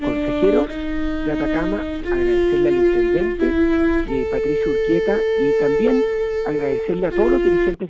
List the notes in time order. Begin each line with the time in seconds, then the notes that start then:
0.00 D4
0.68 D#4
2.04 F4
3.39 E4
4.08 A4
7.11 F4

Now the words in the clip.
consejeros de Atacama, agradecerle al intendente eh, Patricio Urquieta y también agradecerle a todos los dirigentes